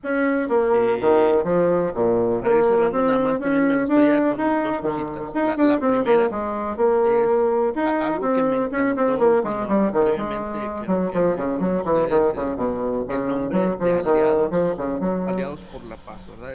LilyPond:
\new Staff \with { instrumentName = "bassoon" } { \time 4/4 \tempo 4 = 124 cis'4 ais4 dis4 f4 | ais,4 ais4 c'4 cis'4 | d'4 dis'4 dis4 dis'8 d'8 | c'8 ais8 gis4 ais2 |
dis'4 c'4 cis'8 c'8 ais8 gis8 | g8 dis8 gis4. fis8 f8 cis8 | fis8 e8 dis8 cis8 b,4 cis4 | fis8 f8 dis4 f8 cis8 fis4 | }